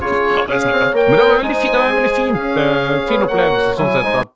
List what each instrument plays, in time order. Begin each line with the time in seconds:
0.00 bassoon C#3, trombone F4, horn G#4, oboe C#5
0.46 bassoon C#4, trombone G#4, horn C#5, oboe F5
0.71 bassoon C4
0.92 bassoon A#3, trombone A#4, oboe G5
1.41 bassoon G#3, trombone D#4, horn C5, oboe G#5
1.89 trombone G#4
2.33 bassoon C#4, horn C#5, oboe F5
3.07 bassoon B3
3.27 bassoon A#3, trombone F#4, oboe F#5
3.76 bassoon F#3, trombone E4, oboe G#5
4.02 bassoon G#3, trombone D#4, horn C5